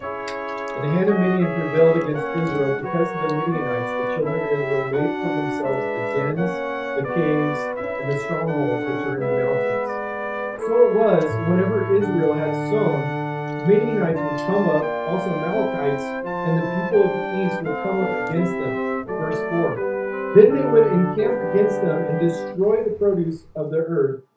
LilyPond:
<<
  \new Staff \with { instrumentName = "trumpet" } { \time 4/4 \tempo 4 = 85 cis''4. dis''8 e''4 fis''4 | cis''4 d''4 e''4 fis''4 | e''4 fis''4 d''4 e''4 | fis''4 e''4 d''4 cis''4~ |
cis''4 fis''2. | a''4 g''2 a''4 | g''4 f''4 e''4 d''4 | b'4 a'4 g'2 | }
  \new Staff \with { instrumentName = "horn" } { \time 4/4 gis'2 cis''2 | b'16 ais'8. b'4 a'8 g'8 fis'4 | b'4 cis''4 b'4. a'8~ | a'4 b'2 a'4~ |
a'1 | d''2 c''2~ | c''8 b'8 a'4 g'4 a'4 | g'4. fis'8 d'2 | }
  \new Staff \with { instrumentName = "trombone" } { \time 4/4 e'4. fis'8 gis'4 cis'4 | fis'2 e'4 d'4~ | d'4 cis'4 fis'4 e'4 | d'8 cis'8 b2 e'4~ |
e'4 d'2. | f'2 e'4 f'8 e'8 | d'4 c'8 d'8 e'8 c'8 a4 | b8 c'8 d'4 b2 | }
  \new Staff \with { instrumentName = "tuba" } { \time 4/4 cis'2~ cis'8 b8 ais8 gis8 | fis4 b4 cis'4 d'4 | gis4 ais4 b4 cis'4 | d'4 gis2 a4 |
a,4 d2. | d'4 ais4 c'4 f4 | g4 a8 b8 c'4 fis4 | g4 d4 g2 | }
>>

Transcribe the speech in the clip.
And the hand of Midian prevailed against Israel because of the Midianites. The children of Israel made for themselves the dens, the caves, and the strongholds which are in the mountains. So it was, whenever Israel had sown, Midianites would come up, also Amalekites, and the people of the east would come up against them. Verse 4. Then they would encamp against them and destroy the produce of the earth